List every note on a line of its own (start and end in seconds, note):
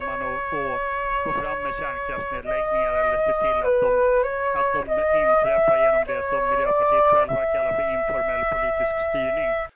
0.00 2.41 C#5
2.44 3.63 D#5
3.63 4.23 B4
4.23 4.83 C#5
4.87 5.44 D#5
5.44 6.04 E5
6.06 6.65 C#5
6.65 7.25 D5
7.27 9.69 E5